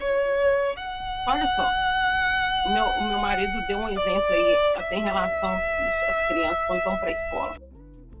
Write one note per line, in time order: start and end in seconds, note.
0.00 0.76 C#5
0.76 3.96 F#5
3.96 4.76 D5
4.79 7.57 E5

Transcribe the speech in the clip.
Olha só, o meu, o meu marido deu um exemplo aí, até em relação às crianças quando vão para a escola.